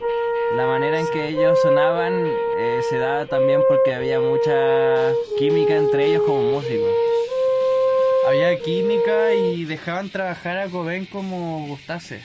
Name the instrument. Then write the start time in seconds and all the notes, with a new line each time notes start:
horn
0.01 A#4
1.33 C5
1.95 A#4
3.28 C5
3.96 A#4
5.27 G#4
6.61 A#4
7.27 C5
8.60 A#4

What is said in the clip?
La manera en que ellos sonaban eh, se daba también porque había mucha química entre ellos como músicos. Había química y dejaban trabajar a Cobain como gustase.